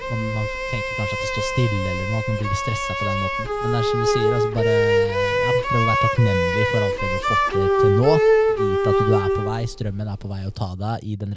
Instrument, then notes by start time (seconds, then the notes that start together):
viola
0.00 C5
2.44 C#5
3.45 G#4
4.57 A#4
5.09 B4
5.63 C#5
6.16 B4
6.97 C5
7.22 D5
7.51 G4
8.03 A4
8.56 G4